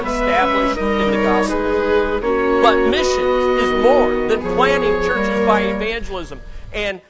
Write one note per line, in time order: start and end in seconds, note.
0.00 0.76 G#3
0.00 0.37 B3
0.00 0.75 B4
0.00 0.75 E5
0.39 0.75 C#4
0.75 1.52 G3
0.75 2.21 D#4
0.75 1.48 A#4
0.75 1.12 D#5
1.12 1.48 C#5
1.48 2.20 G#3
1.48 2.22 G#4
1.48 2.21 B4
2.20 2.94 A#3
2.20 2.96 C#4
2.20 4.40 F#4
2.20 2.92 C#5
2.92 3.68 B3
2.92 5.14 B3
2.92 4.38 D#5
3.68 4.41 D#3
4.40 5.14 F3
4.40 5.13 G#4
4.40 5.90 C#5
5.14 5.87 G3
5.14 5.87 A#3
5.14 5.88 A#4